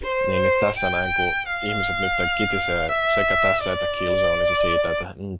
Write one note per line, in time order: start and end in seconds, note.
0.03 0.75 C5
0.75 1.45 G5
1.45 2.88 F5
2.88 3.60 E5
3.60 5.04 D5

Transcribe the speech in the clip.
Niin, niin tässä näin, kun ihmiset nyt kitisee sekä tässä että Killzoneissa siitä, että mm,